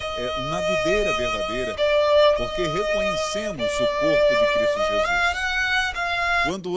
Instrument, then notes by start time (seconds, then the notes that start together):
violin
0.00 D#5
1.77 D5
2.35 D#5
3.58 D5
4.76 D#5
5.05 F5
5.34 F#5
5.95 F5